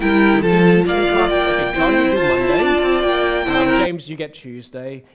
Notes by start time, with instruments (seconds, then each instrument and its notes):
0.00 cello G3, viola E4, violin A#4 G5
0.41 cello F3, viola F4, violin A4 A5
0.86 cello A#3, violin D5 F5
1.10 cello A3
1.29 cello A#3, violin G5
1.74 cello C4, viola E4, violin C5
2.14 cello F4, viola F4, violin A5
2.39 cello E4
2.58 cello D4, violin D5
2.81 cello C4
3.02 cello A#3, violin G5
3.44 cello C4, viola E4, violin C5
3.66 violin A#4